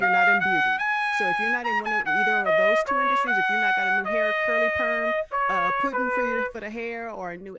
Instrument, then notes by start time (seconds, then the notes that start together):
trumpet
0.00 F5
0.40 F#5
0.78 G#5
1.63 A#5
1.84 G#5
2.05 F#5
2.45 D#5
2.86 C#5
3.26 F#5
4.04 D#5
5.31 C#5
5.92 B4